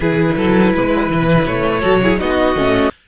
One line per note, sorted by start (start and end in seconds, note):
0.00 0.36 E3
0.00 1.81 E4
0.00 0.35 G#4
0.00 1.45 B4
0.36 0.73 F#3
0.36 0.73 A4
0.74 1.10 G#3
0.74 1.80 B4
1.10 1.46 E3
1.46 1.83 A3
1.46 2.19 C#5
1.80 2.19 F#3
1.80 1.99 F#4
1.80 1.99 A4
2.03 2.18 E4
2.03 2.20 G#4
2.18 2.55 B3
2.18 2.55 D#4
2.18 2.90 F#4
2.18 2.90 D#5
2.55 2.90 A3
2.55 2.90 C#4